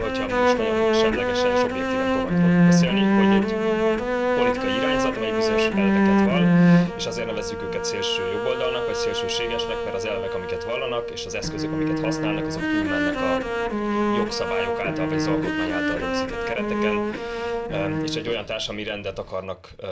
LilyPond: \new Staff \with { instrumentName = "cello" } { \time 4/4 \tempo 4 = 105 c'8 b8 a4 b4 c'4 | f4 g4 a4 b4 | c'4 a4 g4 f4 | ais1~ |
ais1 | dis2 dis'8 d'8 c'8 ais8 | gis4 ais4 dis4 dis'8 d'8 | c'8 ais8 gis4 ais4 dis4 | }